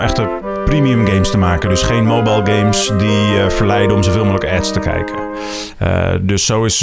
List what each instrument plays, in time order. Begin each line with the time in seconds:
0.00 bassoon C4, clarinet E4, flute G4 E5
0.19 clarinet F4, flute A4
0.40 bassoon G3, clarinet G4, flute B4 D5
1.62 bassoon C4, flute C5 D#5
1.85 bassoon D#4
2.03 bassoon D4, clarinet G#4, flute B4 F5
2.24 bassoon C4, flute C5
2.41 bassoon B3, clarinet G4, flute D5
2.66 bassoon G3
2.84 bassoon C4, flute C5 D#5
3.05 bassoon A#3
3.27 bassoon A3, clarinet F4
3.66 bassoon A#3, flute A#4 D5
4.05 bassoon G#3
4.48 bassoon G3, clarinet D#4, flute D#5
4.86 bassoon G#3, flute G#4 C5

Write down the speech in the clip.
echte premium games te maken. Dus geen mobile games die eh, verleiden om zoveel mogelijk ads te kijken. Eh, dus zo is